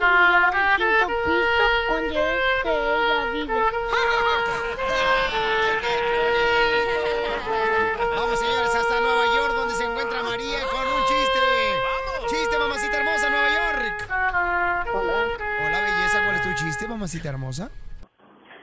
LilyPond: \new Staff \with { instrumentName = "oboe" } { \time 4/4 \tempo 4 = 113 f'4 g'8 a'8 ais'2 | c''4 ais'4. a'8 ais'4~ | ais'4 c''4 a'4 ais'4~ | ais'2 a'4 ais'4~ |
ais'1 | c''2. ais'4 | gis'2~ gis'8 fis'8 f'4 | ais'4 gis'2. | }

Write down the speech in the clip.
llegar al quinto piso donde es que ella vive. Vamos, señores, hasta Nueva York, donde se encuentra María con un chiste. ¡Vamos! Chiste, mamacita hermosa, Nueva York. Hola. Hola, belleza. ¿Cuál es tu chiste, mamacita hermosa?